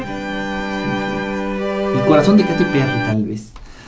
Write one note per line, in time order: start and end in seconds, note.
0.00 3.14 G3
0.00 3.14 B4
0.00 1.56 G5
0.07 1.58 D4
1.58 2.36 G4
1.58 2.37 D5
2.36 3.14 D4
2.36 3.14 G5